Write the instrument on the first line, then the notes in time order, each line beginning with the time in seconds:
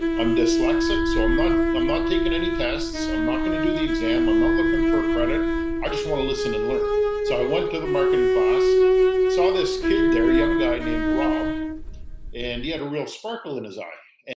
viola
0.00 E4
2.92 D#4
3.87 E4
5.86 G#4
7.83 F#4
9.82 E4
10.78 D#4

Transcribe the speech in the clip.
I'm dyslexic, so I'm not I'm not taking any tests. I'm not going to do the exam. I'm not looking for a credit. I just want to listen and learn. So I went to the marketing class, saw this kid there, young guy named Rob, and he had a real sparkle in his eye.